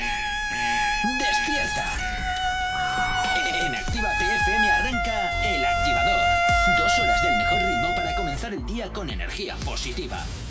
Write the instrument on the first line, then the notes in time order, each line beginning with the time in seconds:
violin
0.00 G#5
1.97 F#5
3.96 G#5
4.92 F5